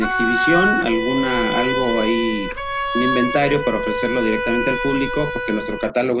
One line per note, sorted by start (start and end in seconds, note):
0.00 0.85 F#4
0.85 2.54 B4
2.55 3.40 C#5
3.40 5.90 B4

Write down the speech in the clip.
exhibición, alguna, algo ahí un inventario para ofrecerlo directamente al público, porque nuestro catálogo